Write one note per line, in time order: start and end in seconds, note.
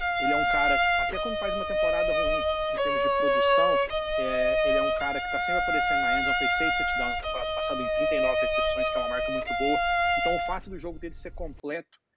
0.00 1.11 F5
1.13 2.77 D#5
2.77 3.88 C#5
3.89 4.99 D#5
4.99 7.22 F5
7.22 9.44 D#5
9.46 10.57 F5